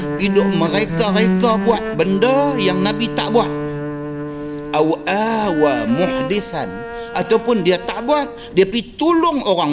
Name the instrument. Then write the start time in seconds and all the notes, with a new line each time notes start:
cello
0.00 D3
0.22 G3
0.66 D3
0.89 E3
1.05 F#3
1.51 G3
1.75 A3
1.97 D3
5.46 D4
5.88 C4
6.32 A#3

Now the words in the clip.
pi duk mereka-reka buat benda yang Nabi tak buat. Au awa muhdithan ataupun dia tak buat, dia pi tolong orang